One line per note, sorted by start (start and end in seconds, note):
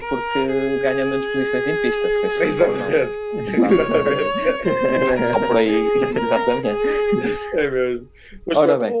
0.00 0.47 A#4
0.47 3.67 G#4
3.68 4.64 C#5
4.64 5.13 C5
5.15 5.64 A#4
5.67 6.15 G#4
6.15 6.63 A#4
6.63 7.61 G#4